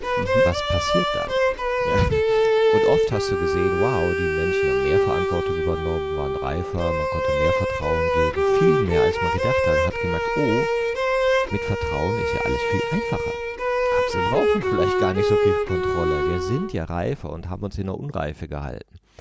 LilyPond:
\new Staff \with { instrumentName = "violin" } { \time 4/4 \tempo 4 = 115 b'8 c''8 d''4. c''8 b'4 | a'2 g'2~ | g'1~ | g'4 c''2 b'4 |
g'4 a'8 ais'8 c''4 ais'4~ | ais'4 c''4 ais'2~ | ais'2 b'4 ais'8 gis'8 | fis'4 gis'4 fis'2 | }